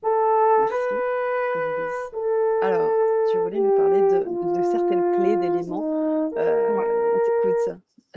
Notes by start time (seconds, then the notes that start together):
0.02 A4
0.70 B4
2.12 A4
3.53 G4
4.25 F4
5.67 D#4
6.32 A#4